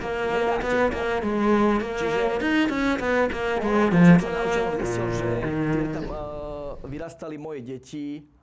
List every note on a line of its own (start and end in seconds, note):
0.00 0.60 A#3
0.61 0.91 B3
0.92 1.22 A#3
1.22 1.81 G#3
1.81 2.40 A#3
2.40 2.69 D#4
2.69 2.99 C#4
2.99 3.29 B3
3.32 3.62 A#3
3.62 3.91 G#3
3.91 4.19 F3
4.19 4.79 A#3
4.81 5.41 A#2
5.42 6.02 D#3